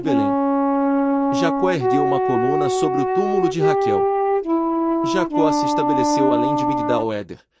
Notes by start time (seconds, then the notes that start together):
0.00 C#4
1.76 F#4
3.55 G4
4.41 E4
5.27 D4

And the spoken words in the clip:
Belém. Jacó ergueu uma coluna sobre o túmulo de Raquel. Jacó se estabeleceu além de Migdal-Éder,